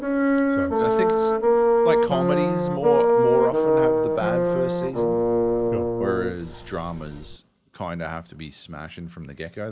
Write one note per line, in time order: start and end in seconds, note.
0.00 0.69 C#4
0.69 1.40 A3
1.41 2.08 A#3
2.08 2.79 F3
2.82 3.50 A#3
3.50 4.19 D#3
4.19 4.90 F3
4.93 6.34 A#2